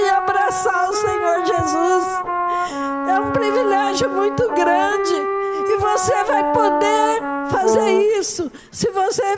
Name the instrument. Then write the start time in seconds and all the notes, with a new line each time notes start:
trombone
0.00 F#4
0.92 G#4
1.35 F#4
2.26 F4
2.69 C#4
4.50 D4
4.90 G4
5.83 F#4
6.27 D4
7.18 C#4
7.60 A3